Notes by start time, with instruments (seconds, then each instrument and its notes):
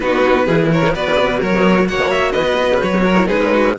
0.00 cello B3, viola D#4, violin F#4 B4
0.46 cello E3, viola E4, violin G#4
0.71 violin A#4 C#5
0.94 cello B3, viola F#4, violin B4 D5
1.40 cello F#3, violin A#4 C#5
1.88 cello A#3, violin C#5 F#5
2.10 violin E5
2.31 cello B3, violin B4 D#5
2.82 cello F#3, violin C#5
3.04 violin A#4
3.16 viola E4
3.27 cello G#3, viola D#4, violin G#4 B4
3.53 violin F#4